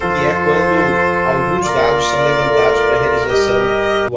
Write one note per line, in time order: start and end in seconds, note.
0.00 1.65 F3
0.00 3.29 F4
0.00 1.62 A4
0.00 1.61 C5
1.61 2.46 A#3
1.61 4.08 A#4
1.61 3.26 D5
2.46 3.28 A3
3.28 4.08 G3
3.28 4.08 G4
3.28 4.08 D#5